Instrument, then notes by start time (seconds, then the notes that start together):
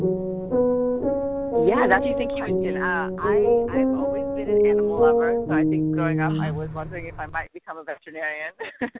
tuba
0.00 F#3
0.51 B3
1.02 C#4
1.52 A#3
1.73 B3
1.96 C#4
2.47 F#3
3.23 G#3
3.43 A#3
3.73 C4
3.98 C#4
4.46 G#3
4.97 A#3
5.46 D#3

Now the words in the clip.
Yeah, that's you a think good question. Uh, I I've always been an animal lover, so I think growing up uh-huh. I was wondering if I might become a veterinarian.